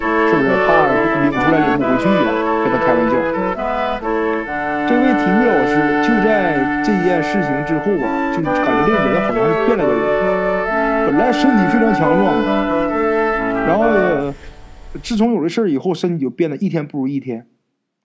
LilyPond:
<<
  \new Staff \with { instrumentName = "flute" } { \time 4/4 \tempo 4 = 135 cis''4 d''4 e''4 fis''4 | e''8 d''8 cis''4 b'2 | e''4 cis''4 fis''2~ | fis''1~ |
fis''2 a''4 g''8 fis''8 | e''2 d''2 | e''4 fis''2. | e''2. d''4 | }
  \new Staff \with { instrumentName = "oboe" } { \time 4/4 a'2. d''8 cis''8 | b'4. a'4. gis'8 a'8 | b'4 a'2.~ | a'1~ |
a'2. d''4~ | d''4 cis''4 a'2~ | a'2. b'4~ | b'4 a'4. g'8 fis'4 | }
  \new Staff \with { instrumentName = "clarinet" } { \time 4/4 e'4 fis'4 e'4 d'4 | e'1 | b4 e'4 d'2~ | d'1~ |
d'2 e'4 d'4 | b'4 a'8 g'8 fis'2 | cis'4 d'2.~ | d'2 cis'4 a4 | }
  \new Staff \with { instrumentName = "bassoon" } { \time 4/4 a4 fis8 e8 d8 cis8 b,8 a8 | gis4 a4 e4. fis8 | gis4 a4 d2~ | d1 |
d'2 cis'4 b8 a8 | g4 a4 d4 fis4 | a4 d'4 cis'4 b8 a8 | g8 e8 a4 a,4 d4 | }
>>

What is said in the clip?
是不是怕领出来领不回去呀？跟他开玩笑。这位体育老师就在这件事情之后啊，就感觉这人好像是变了个人。本来身体非常强壮啊，然后呃自从有了事儿以后，身体就变得一天不如一天。